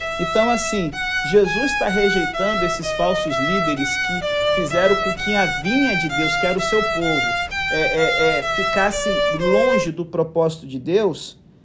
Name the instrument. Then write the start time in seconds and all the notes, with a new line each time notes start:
violin
0.00 E5
0.92 F#5
1.44 G#5
1.86 F#5
2.33 E5
2.82 D#5
3.29 E5
3.76 F#5
4.21 D5
4.69 E5
5.16 F#5
5.64 G5
6.09 F5
6.58 E5
7.01 F5
7.50 G5
7.97 F5
8.42 E5
8.91 D5
9.39 C5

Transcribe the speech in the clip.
Então, assim, Jesus está rejeitando esses falsos líderes que fizeram com que a vinha de Deus, que era o seu povo, é, é, é, ficasse longe do propósito de Deus,